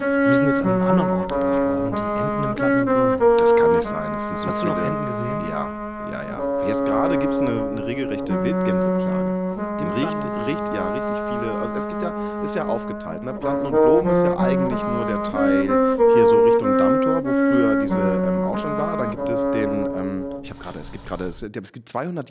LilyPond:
\new Staff \with { instrumentName = "bassoon" } { \time 4/4 \tempo 4 = 94 cis'4 fis4 cis4 gis4 | cis'8 c'8 ais4 gis2~ | gis2 cis2~ | cis4 fis2 gis4~ |
gis1~ | gis4 cis8 dis8 f8 fis8 gis4 | cis'8 c'8 ais4 c'4 cis'4 | fis4 gis4 cis2 | }